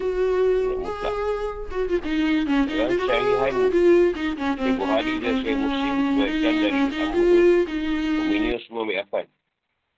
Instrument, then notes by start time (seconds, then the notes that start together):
viola
0.00 F#4
0.84 G#4
1.70 F#4
1.89 F4
2.04 D#4
2.46 C#4
2.68 D#4
2.88 F4
2.98 F#4
3.07 G#4
3.51 F#4
3.71 F4
4.15 D#4
4.37 C#4
4.57 C4
4.81 C#4
4.99 D#4
5.22 C4
5.46 C#4
6.26 D#4
6.68 C#4
6.91 D#4
7.13 F4
7.67 D#4